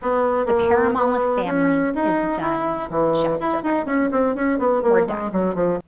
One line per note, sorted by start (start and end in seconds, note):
0.01 0.45 B3
0.45 0.94 A#3
0.96 1.44 B3
1.45 1.93 C#4
1.94 2.41 D#4
2.41 2.89 E4
2.90 3.38 E3
3.40 3.63 E4
3.63 3.85 D#4
3.85 4.09 C#4
4.11 4.35 C4
4.35 4.58 C#4
4.58 4.82 B3
4.82 5.06 A#3
5.06 5.30 G#3
5.32 5.54 F#3
5.54 5.78 F3